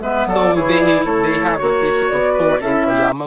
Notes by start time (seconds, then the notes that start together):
0.00 G#3 B3 B4 E5
0.26 F#3 A4 D5
0.52 E3 E4 G#4 C#5
0.77 D5
1.05 A3 A4 C#5
1.57 A#3 F#4 C#5
2.09 B3 D5
2.33 B4
2.59 C#4 E4 A4 E5
2.88 G4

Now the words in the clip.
so they they have a physical store in Oyama,